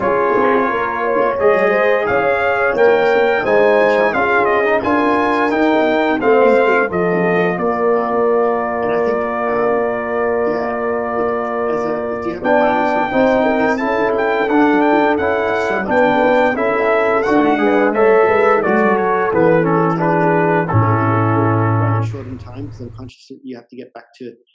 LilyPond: <<
  \new Staff \with { instrumentName = "trumpet" } { \time 4/4 \tempo 4 = 87 cis''2 dis''4 f''4 | g''4 gis''4 f''8 dis''8 gis''4 | g''4 f''4 dis''4 d''4~ | d''1~ |
d''2 g''2 | a''8 g''8 fis''8 g''8 fis''4 g''4 | e''4 fis''4 e''4 d''8 cis''8 | b'8 a'8 b'4 a'2 | }
  \new Staff \with { instrumentName = "horn" } { \time 4/4 gis'4 ais'8 cis''4 c''8 cis''4~ | cis''4 c''4 gis'4 ais'4~ | ais'4 c''4 a'4 ais'4~ | ais'1~ |
ais'2 d''4 c''8 ais'8 | a'2. b'4 | a'4. b'8 cis''8 b'8 a'4~ | a'4 gis'4 e'2 | }
  \new Staff \with { instrumentName = "trombone" } { \time 4/4 f'2 gis'2 | ais'4 dis'4 f'8. dis'16 f'4 | dis'4 c'4 f'2~ | f'1~ |
f'2 d'4 dis'4 | e'4 d'4 e'4 d'4 | e'4 fis'8 gis'8 a'4 fis'4 | b8 cis'8 d'4 cis'2 | }
  \new Staff \with { instrumentName = "tuba" } { \time 4/4 cis'8 c'8 ais4 gis4 cis'4 | ais4 gis4 cis'4 d'4 | dis'4 a4 f4 ais4~ | ais1~ |
ais2 b4 c'4 | cis'4 d'4 cis'4 b4 | cis'4 d'4 a8 gis8 fis4 | e2 a,2 | }
>>